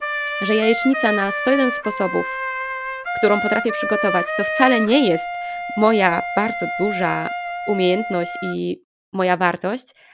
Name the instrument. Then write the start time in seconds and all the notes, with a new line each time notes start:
trumpet
0.00 D5
0.61 F5
0.92 D#5
1.21 D5
1.83 C5
3.04 F5
3.68 D5
4.25 D#5
4.90 F5